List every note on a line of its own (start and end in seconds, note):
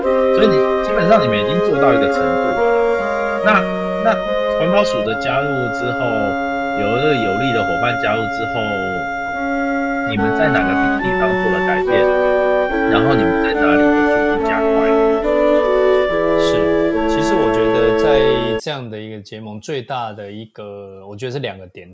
0.00 0.87 C4
0.00 0.85 G4
0.00 1.69 C5
0.00 1.72 D#5
0.85 1.71 G#3
0.85 2.54 G#4
1.71 2.12 C#4
1.71 4.24 C#5
1.71 3.39 F5
2.12 2.55 C4
2.55 2.98 A#3
2.55 4.26 A#4
2.98 3.40 G#3
3.39 4.25 F#3
3.39 5.06 D#5
4.25 5.09 G#3
4.25 10.16 G#4
4.25 5.09 C5
5.06 9.31 C#3
5.06 11.85 C#5
5.06 10.13 F5
9.32 10.16 C#4
10.15 10.58 A3
10.15 11.01 C#4
10.15 10.98 F#5
10.58 11.00 G#3
10.98 11.84 F#3
10.98 12.70 F#4
10.98 11.83 A5
11.84 12.68 B3
11.84 12.70 D5
11.84 13.53 G5
12.68 13.52 C#4
12.68 13.53 E4
12.68 16.08 A4
13.53 14.37 D4
13.53 14.38 D4
13.53 14.38 F#5
14.37 15.22 A3
14.37 15.21 C#4
14.37 15.24 E5
15.22 16.07 B3
15.22 15.64 D4
15.22 16.93 D5
15.64 16.06 F#4
16.08 16.93 E3
16.08 18.60 E4
16.08 16.91 G#4
16.91 18.60 A3
16.91 18.60 A4
16.91 18.60 C#5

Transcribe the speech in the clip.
所以你基本上你们已经做到一个程度了啦，吼。那那环保署的加入之后，有了有利的伙伴加入之后，你们在哪个地地方做了改变？然后你们在哪里的速度加快了？是。其实我觉得，在这样的一个结盟，最大的一个，我觉得是两个点。